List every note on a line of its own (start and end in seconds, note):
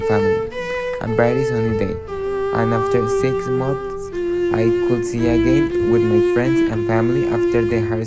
0.00 0.51 A4
0.51 1.03 B4
1.06 2.07 A4
2.07 4.12 G4
4.12 5.16 F4
5.18 5.70 E4
5.70 6.44 F4
6.44 6.70 E4
6.74 8.02 F4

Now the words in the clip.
family, a very sunny day, and after six months, I could see again with my friends and family after the hard